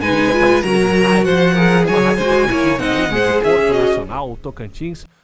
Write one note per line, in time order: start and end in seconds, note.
0.00 0.62 G#3
0.00 0.32 D#4
0.00 0.63 B4
0.00 0.62 G#5
0.32 0.63 F4
0.62 1.25 F#3
0.62 1.55 F#4
0.62 1.25 A#4
0.62 1.23 A#5
1.23 1.87 F3
1.23 1.53 C5
1.23 1.85 F#5
1.53 2.17 G#4
1.53 1.84 A#4
1.86 2.17 F#3
1.86 2.16 C#5
1.86 2.78 G#5
2.16 2.48 G#3
2.16 2.49 F#4
2.16 2.47 C5
2.49 2.79 A#3
2.49 2.77 E4
2.49 2.82 C#5
2.77 3.09 C4
2.77 3.08 D#4
2.77 3.13 D#5
2.77 3.40 F#5
3.09 3.40 G#3
3.09 3.70 G#4
3.09 3.44 C5
3.43 4.05 C#4
3.43 4.06 G#4
3.43 3.72 E5
3.70 4.01 F#4
3.70 4.03 D#5